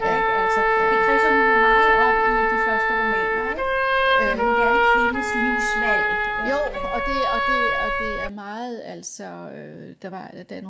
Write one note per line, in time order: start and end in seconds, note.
0.00 3.55 A4
3.57 4.36 C5
4.37 5.12 A#4
5.12 6.70 G#4
6.72 8.29 C#5